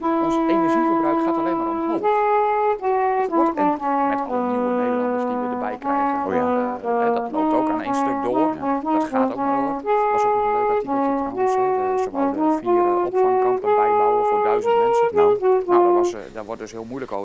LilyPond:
\new Staff \with { instrumentName = "saxophone" } { \time 4/4 \tempo 4 = 119 e'1 | gis'4. fis'4 e'8 d'8 cis'8~ | cis'8 b2. cis'8~ | cis'8 b4 ais4 dis'4 cis'8~ |
cis'8 dis'8 cis'8 dis'8 c'8 cis'4 gis'8~ | gis'4. cis'4 fis'4. | cis'8 dis'8 f'4 fis'4 gis'4~ | gis'4 ais'4 gis'8 fis'8 f'4 | }